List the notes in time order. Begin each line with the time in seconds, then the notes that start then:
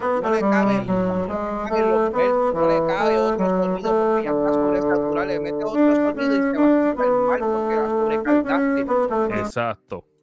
0.00 B3
0.22 A3
0.39 G3
0.87 F#3
1.27 G#3
1.68 A3
2.12 B3
2.53 E3
2.98 A3
3.37 F#3
3.82 A3
4.23 D3
5.72 D4
6.15 C#4
6.55 D4
6.95 B3
7.39 A3
8.25 D4
8.43 C#4
8.87 B3
9.09 A3
9.28 G#3